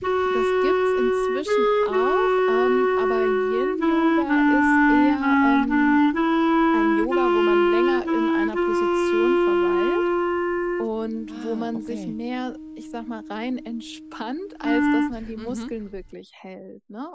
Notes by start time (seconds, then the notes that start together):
0.02 F#4
1.45 G#4
1.89 F#4
3.78 E4
4.25 D4
5.18 C#4
5.67 D4
6.13 E4
7.08 F4
8.03 E4
8.53 F4
10.87 D#4
14.62 D4